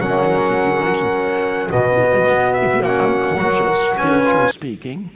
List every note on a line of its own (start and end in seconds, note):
0.00 1.70 F#3
0.00 1.70 C#4
0.00 1.70 A#4
0.00 1.70 F#5
1.70 2.27 B2
1.70 2.83 B3
1.70 3.41 F#4
1.70 2.53 D#5
2.27 2.81 B3
2.53 2.81 E5
2.81 3.38 A#3
2.81 3.38 C#4
2.81 3.97 F#5
3.38 3.95 F#3
3.38 4.23 F#4
3.38 3.98 A#4
3.97 4.51 C#4
3.97 4.51 B4
3.97 4.51 G#5
4.25 4.51 F4